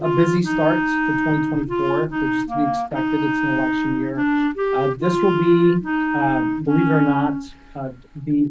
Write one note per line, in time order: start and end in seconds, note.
0.00 0.41 F4
0.42 1.66 D#4
1.67 2.07 F4
2.07 2.46 D#4
2.46 2.87 A#3
2.92 4.12 D#4
4.12 4.54 D4
4.54 4.96 G4
5.00 5.81 F4
5.81 6.62 D#4
6.62 7.45 C#4